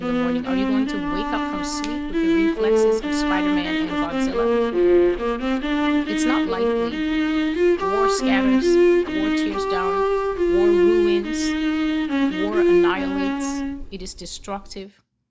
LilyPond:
\new Staff \with { instrumentName = "viola" } { \time 4/4 \tempo 4 = 139 b4 c'4 d'2~ | d'4 e'4 a4 d'4~ | d'8 dis'8 d'8 c'8 ais4 f4 | ais8 c'8 d'4 dis'4 ais4 |
dis'4. f'8 g'4 c'4 | f'4 dis'4 g'2 | f'2 dis'2 | cis'8 dis'8 f'4 cis'2 | }